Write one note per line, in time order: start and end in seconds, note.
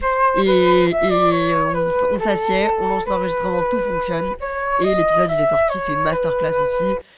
0.01 0.45 C5
0.45 0.89 B4
0.91 1.10 E5
1.10 1.31 D5
1.31 1.74 C#5
1.74 2.17 B4
2.19 3.05 A4
3.05 4.36 B4
4.40 4.83 C#5
4.83 5.27 D#5
5.28 5.69 E5
5.69 6.12 C#5
6.12 6.99 B4